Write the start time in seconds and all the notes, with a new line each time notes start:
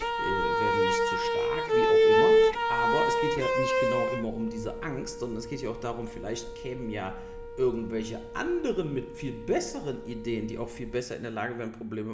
0.00 A#4
1.68 A4
2.54 A#4
3.40 C5
4.23 A#4